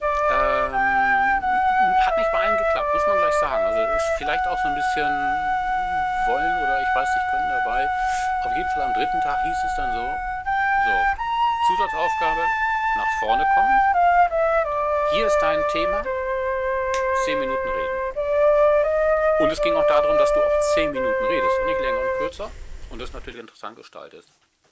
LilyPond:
\new Staff \with { instrumentName = "flute" } { \time 4/4 \tempo 4 = 86 d''4 g''4 fis''4 e''4 | d''4 e''4 fis''2~ | fis''1~ | fis''2. g''4 |
ais''4 a''2 g''4 | f''8 e''8 d''2 c''4~ | c''2 d''4 dis''4 | d''2 c''2 | }